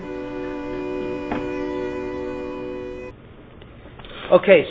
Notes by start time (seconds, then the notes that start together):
0.00 B2 F#3 D4 B4